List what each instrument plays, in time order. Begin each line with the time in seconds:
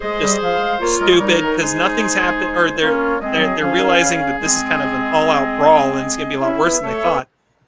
0.00 bassoon G#3, clarinet G#4, oboe C5, flute D#5
0.21 bassoon G3
0.41 bassoon F3, flute F5
0.58 bassoon G#3
0.79 bassoon A#3, clarinet F4, flute C#5
0.99 bassoon G#3, oboe A#4
1.10 oboe G#4
1.18 bassoon G3, clarinet D#4, oboe A#4
1.41 bassoon D#3
1.59 bassoon G#3, oboe G#4, flute C5
2.80 bassoon A#3, clarinet C#4, oboe F4, flute C#5
3.20 bassoon G#3, clarinet C4, oboe G#4, flute D#5
3.36 bassoon F#3
3.57 bassoon F3, clarinet C#4, flute F5
3.76 bassoon D#3
3.99 bassoon C#3
4.39 bassoon G#3, clarinet C4, flute D#5
6.39 bassoon C#4, clarinet E4, flute E5
6.62 bassoon B3
6.82 bassoon A3, clarinet A4, oboe C#5
7.01 bassoon B3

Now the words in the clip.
just stupid because nothing's happened, or they're they're they're realizing that this is kind of an all out brawl and it's going to be a lot worse than they thought.